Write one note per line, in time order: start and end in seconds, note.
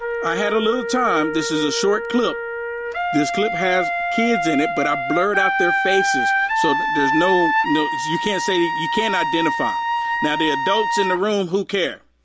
0.00 2.94 A#4
2.94 5.29 F5
5.33 6.49 G5
6.49 7.65 A5
7.65 11.18 A#5